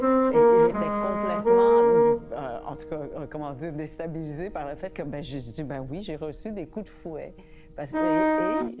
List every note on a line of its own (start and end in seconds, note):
0.00 0.32 C4
0.32 0.68 A#3
0.73 1.44 G#3
1.44 2.16 A#3
2.16 7.92 D#3
7.92 8.64 D#4